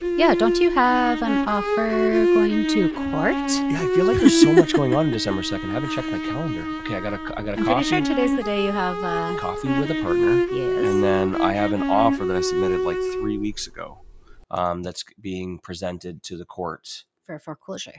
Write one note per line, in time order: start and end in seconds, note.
0.01 0.83 F4
0.83 1.24 D#4
1.24 1.45 C#4
1.47 1.89 G#4
1.90 2.11 F#4
2.11 2.49 F4
2.49 2.91 D#4
2.95 3.79 C#4
3.79 4.19 F#4
4.19 4.61 E4
4.61 7.54 D#4
7.55 7.76 E4
7.78 7.98 D#4
7.98 8.40 C#4
8.40 9.65 G#4
9.65 9.84 C#4
9.84 10.05 D#4
10.07 10.47 F4
10.47 11.31 F#4
11.34 11.54 E4
11.54 11.75 D#4
11.76 12.18 C#4
12.18 13.44 F#4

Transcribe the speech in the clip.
Yeah. Don't you have an offer going to court? Yeah, I feel like there's so much going on in December second. I haven't checked my calendar. Okay, I got a I got a I'm pretty sure coffee today's the day you have uh coffee with a partner, yes. and then I have an offer that I submitted like three weeks ago. Um, that's being presented to the court for foreclosure.